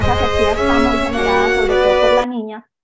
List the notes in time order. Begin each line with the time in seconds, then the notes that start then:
0.00 G#3 G#4 C5 D#5
0.55 C#4 C#5 E5
1.12 A#3 F#4 F#5
1.66 B3 B4 D5